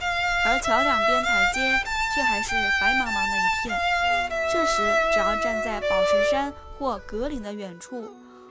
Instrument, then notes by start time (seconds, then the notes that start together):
violin
0.00 F5
0.63 E5
1.23 F5
1.53 G5
1.85 A5
2.48 G5
3.06 A5
3.68 F5
4.29 E5
5.81 D5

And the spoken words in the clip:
而桥两边台阶却还是白茫茫的一片。这时，只要站在宝石山或格岭的远处，